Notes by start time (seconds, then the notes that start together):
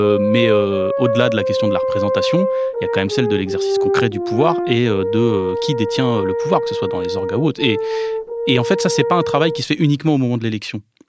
0.00 C5
0.68 C#5
1.36 C5
2.74 A#4
3.07 G#4
3.45 G4
4.10 F4
4.83 A#4
7.57 A4
8.27 A#4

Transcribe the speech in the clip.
mais au-delà de la question de la représentation, il y a quand même celle de l'exercice concret du pouvoir et de qui détient le pouvoir, que ce soit dans les organes ou autres. Et, et en fait, ça, c'est pas un travail qui se fait uniquement au moment de l'élection.